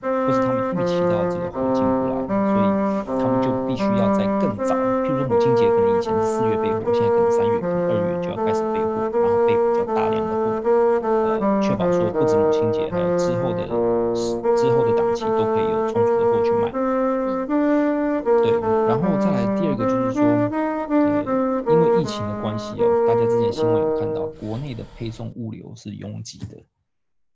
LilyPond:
\new Staff \with { instrumentName = "bassoon" } { \time 4/4 \tempo 4 = 79 c'4 f4 c4 g4 | c4 g4 c'4 ais4 | a4 ais4 f4 a4 | ais4 a4 ais8 a8 g8 f8 |
dis4 f4 ais,4 ais4 | a4 ais4 c'4 d'4 | ais8 a8 g4 c'8 d'8 dis'8 d'8 | c'8 ais8 gis4 ais4 dis4 | }